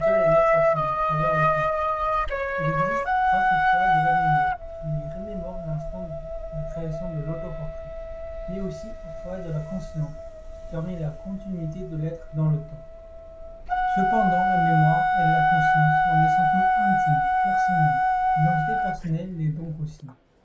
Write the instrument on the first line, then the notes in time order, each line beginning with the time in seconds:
flute
0.00 E5
0.75 D#5
2.30 C#5
3.05 F#5
4.53 E5
13.68 F#5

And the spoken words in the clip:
seule et même personne à travers le temps. Elle existe grâce au travail de la mémoire, qui lui remémore l'instant de la création de l'autoportrait, mais aussi au travail de la conscience, qui permet la continuité de l'être dans le temps. Cependant, la mémoire et la conscience sont des sentiments intimes, personnels. L'identité personnelle l'est donc aussi.